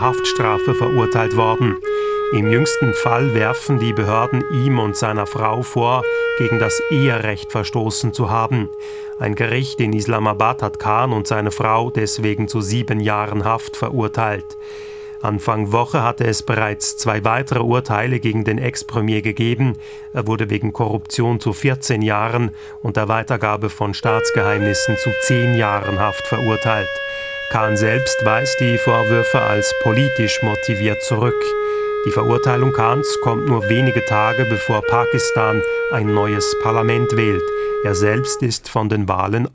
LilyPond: \new Staff \with { instrumentName = "clarinet" } { \time 4/4 \tempo 4 = 50 fis'4. gis'8 ais'4 gis'4~ | gis'4 ais'4 gis'2~ | gis'1~ | gis'1~ |
gis'1 | ais'8 c''4 cis''4. c''4~ | c''2 gis'2 | c''4 ais'4 gis'2 | }